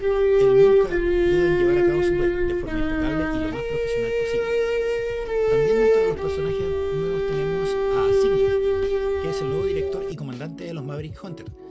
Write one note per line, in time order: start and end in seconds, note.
0.00 0.88 G4
0.89 2.65 F4
2.65 3.52 D#4
3.52 5.26 A#4
5.26 6.14 A4
6.17 10.12 G4